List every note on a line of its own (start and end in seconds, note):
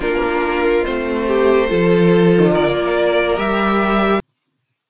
0.00 0.84 A#3
0.00 0.84 D4
0.00 1.25 F4
0.00 0.84 A#4
0.84 1.70 A3
0.84 1.69 C4
0.84 2.53 C5
1.27 1.69 G4
1.69 2.55 F3
1.69 3.36 F4
1.69 2.52 A4
2.52 3.37 A#3
2.52 4.20 A#4
2.52 3.38 D5
3.36 4.20 G3
3.36 4.20 G4
3.36 4.20 E5